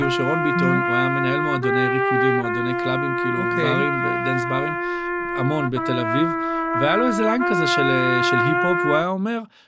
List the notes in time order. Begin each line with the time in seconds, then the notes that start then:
0.00 F4
1.62 G4
2.42 F4
5.75 E4
7.39 F4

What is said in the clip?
הוא שרון ביטון. הוא היה מנהל מועדוני ריקודים, מועדוני קלאבים, כאילו אוקיי. ברים, dance ברים, המון בתל אביב, והיה לו איזה ליין כזה של, אה, של היפ-הופ, והוא היה אומר